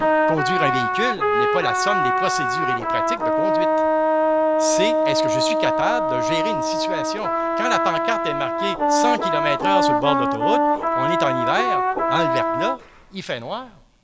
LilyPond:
\new Staff \with { instrumentName = "trombone" } { \time 4/4 \tempo 4 = 150 dis'4 fis'2 gis'4 | fis'2. e'4 | dis'1~ | dis'1~ |
dis'2 e'2~ | e'2 d'4 e'4 | d'4 cis'4 d'4 e'4~ | e'4 fis'4 e'2 | }